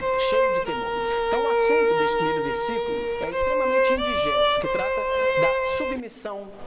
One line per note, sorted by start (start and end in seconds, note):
0.00 0.65 C5
0.65 3.31 A#4
3.32 3.97 C5
3.97 4.63 D5
4.63 5.96 C5